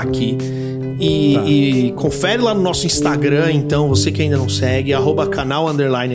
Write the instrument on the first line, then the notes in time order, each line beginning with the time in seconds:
tuba
0.00 C3
0.97 G3
1.96 C#3
2.92 D3
3.89 G2
4.90 G3